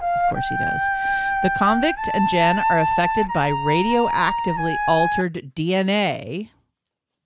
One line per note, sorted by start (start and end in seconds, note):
0.00 0.33 F5
0.33 1.96 G5
1.96 3.26 A5
3.28 4.57 A#5
4.57 5.21 G#5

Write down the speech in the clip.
Of course he does. The convict and Jen are affected by radioactively altered DNA